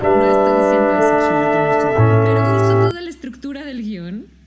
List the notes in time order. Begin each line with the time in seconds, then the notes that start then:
0.00 G3 D4 B4 E5
0.96 A3 A4
1.96 A2 C#4
2.44 G4